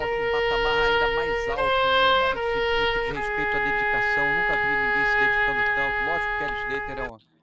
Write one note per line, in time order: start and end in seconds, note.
0.00 1.56 A#4
1.56 2.35 C5
2.35 3.14 A#4
3.14 7.09 G#4